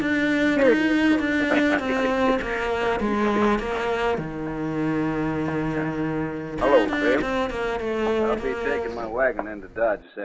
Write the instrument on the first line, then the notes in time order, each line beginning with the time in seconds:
cello
0.00 D4
0.62 D#4
1.19 D4
1.79 C4
2.41 A#3
2.99 G#3
3.59 A#3
4.18 D#3
6.61 D#4
6.88 D4
7.21 C4
7.50 A#3
7.79 A3
8.38 A#3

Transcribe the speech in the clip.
it. Dirty, of course. Hello, Vale. I'll be taking my wagon into Dodge this